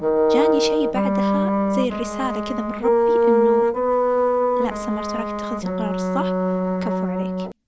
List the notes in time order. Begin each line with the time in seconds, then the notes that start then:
0.00 D#3
0.92 G3
1.89 G#3
2.81 A#3
3.73 B3
4.68 G#3
5.61 F#3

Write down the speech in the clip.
جاني شي بعدها زي الرسالة كذا من ربي أنه لا سمر تراك اتخذتي القرار الصح وكفو عليك.